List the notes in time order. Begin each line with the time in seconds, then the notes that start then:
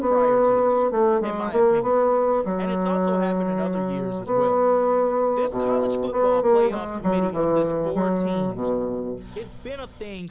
0.00 B3
0.91 A3
1.20 G#3
1.52 A#3
1.82 B3
2.45 F#3
4.26 B3
5.50 B2
6.11 B3
6.42 A#3
6.69 G#3
7.03 F#3
7.32 E3
7.94 F#3
8.54 B2